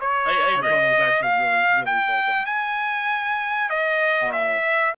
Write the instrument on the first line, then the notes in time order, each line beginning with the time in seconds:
trumpet
0.00 C#5
0.62 D#5
1.22 F5
1.85 G5
2.45 G#5
3.69 D#5
4.32 E5